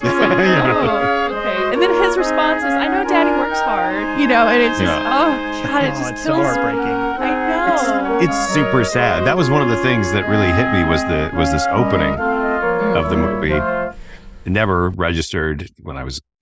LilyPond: <<
  \new Staff \with { instrumentName = "flute" } { \time 4/4 \tempo 4 = 138 cis''4 dis''4 f''4 dis''4 | cis''4 dis''4 f''8 fis''8 gis''4 | g''4 gis''2.~ | gis''2~ gis''8 f''4 fis''8~ |
fis''4. f''4 fis''8 f''8 dis''8~ | dis''4. cis''2 dis''8~ | dis''2 f''4 dis''4 | f''8 dis''8 cis''2 c''4 | }
  \new Staff \with { instrumentName = "oboe" } { \time 4/4 gis'2 cis''4 c''4 | ais'4 gis'2 ais'4~ | ais'4 c''2.~ | c''2~ c''8 gis'4 ais'8~ |
ais'8 gis'2 cis''4.~ | cis''8 c''4 gis'2~ gis'8~ | gis'2. ais'4 | f'2 e'4 f'4 | }
  \new Staff \with { instrumentName = "clarinet" } { \time 4/4 f'4 dis'8 gis'2 fis'8 | f'4 dis'4 cis'8 dis'8 f'4 | dis'1~ | dis'2~ dis'8 cis'4.~ |
cis'8 dis'4 cis'2 ais'8~ | ais'8 gis'8 fis'8 f'2 c'8~ | c'2 cis'2 | c'4 f4 g4 a4 | }
  \new Staff \with { instrumentName = "bassoon" } { \time 4/4 cis'4 c'4 cis'4 gis4 | ais4 c'4 cis'4 d'4 | dis'4 gis2.~ | gis2~ gis8 cis'8 b8 ais8~ |
ais8 c'4 cis'8 c'8 ais8 gis8 fis8~ | fis8 gis4 cis2 gis8~ | gis2 cis'4 g4 | a4 ais4 ais,4 f4 | }
>>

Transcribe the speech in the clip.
It's like, Yeah. oh, okay. And then his response is, "I know, Daddy works hard," you know, and it's just, Yeah. oh god, it Oh, just it's so kills heartbreaking. me. I know. It's super sad. That was one of the things that really hit me was the was this opening Mm. of the movie. It never registered when I was